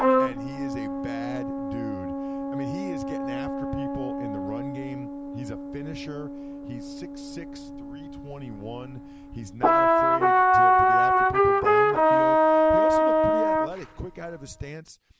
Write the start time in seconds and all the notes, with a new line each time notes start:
0.00 C4
0.28 C#4
9.64 E4
10.21 F#4
11.34 G4
11.65 G#4
11.95 D#4